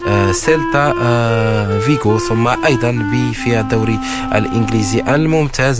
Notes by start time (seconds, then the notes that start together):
0.00 F4
0.41 E4
0.82 F4
1.24 A#4
1.65 A4
2.05 F4
2.51 E4
2.91 D4
3.35 C4